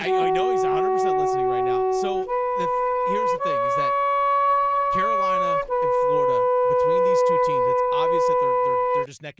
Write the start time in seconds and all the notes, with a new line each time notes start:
0.00 F#4
2.25 B4
3.38 C#5
5.68 B4